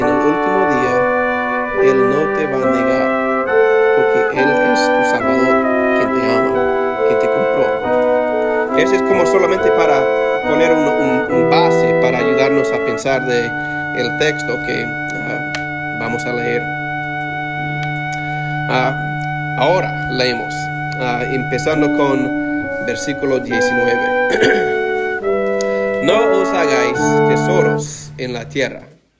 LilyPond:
<<
  \new Staff \with { instrumentName = "trumpet" } { \time 4/4 \tempo 4 = 69 d''2. e''4 | fis''4 g''4 e''8 dis''8 e''8 fis''8~ | fis''2 e''4 fis''4~ | fis''4 e''2 fis''4~ |
fis''1~ | fis''1~ | fis''2. g''4 | fis''4 e''2 fis''4 | }
  \new Staff \with { instrumentName = "horn" } { \time 4/4 a'4 b'2 c''4~ | c''4 b'4 g'8 fis'8 g'4 | c''4 b'8 a'8 g'4 c''4 | b'8 a'8 g'4 a'2~ |
a'1~ | a'1~ | a'2. b'4 | fis'4 b'4 a'2 | }
  \new Staff \with { instrumentName = "trombone" } { \time 4/4 fis'2 g'2 | a'4 d'4 e'2~ | e'4 dis'4 e'2 | dis'4 b4 cis'4 d'4~ |
d'1~ | d'1~ | d'1~ | d'2 cis'4 a4 | }
  \new Staff \with { instrumentName = "tuba" } { \time 4/4 d'4 b4 g4 c'4 | a4 b4 c'4. b8 | a4 b4 c'8 b8 a4 | b4 e4 a4 d4~ |
d1~ | d1~ | d4 d'4 cis'4 b4 | a4 g4 a4 d4 | }
>>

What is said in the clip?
en el último día Él no te va a negar, porque Él es tu Salvador, quien te ama, quien te compró. Ese es como solamente para poner un, base para ayudarnos a pensar de texto que ah, vamos a leer. Ah, ahora leemos. Ah, empezando con versículo 19. no os hagáis tesoros en la tierra,